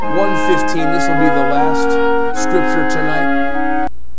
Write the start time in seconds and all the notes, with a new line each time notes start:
0.00 G#3 D#4 C5 G#5
0.75 C#4 G#4 F5
1.14 B3
1.55 A#3 A#4 F#5
2.32 C4 D#4 G#4
3.12 C#4 F5
3.50 D#4 F#5